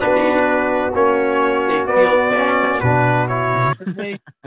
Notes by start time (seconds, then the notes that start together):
0.00 B3 D4 F#4 B4
0.93 A#3 C#4 C#5
1.86 B3 D5
2.35 C#4
2.80 B2 D4 B4
3.28 E4 C#5